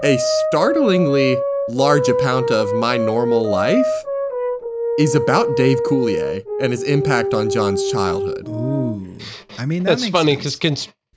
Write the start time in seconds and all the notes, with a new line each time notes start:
0.00 D#5
0.56 C#5
1.75 B4
2.29 A#4
2.57 B4
2.86 C#5
3.15 A#4
3.44 D#5
4.04 C#5
4.30 B4
4.61 A#4
6.45 G#4
6.75 G4
8.43 D#4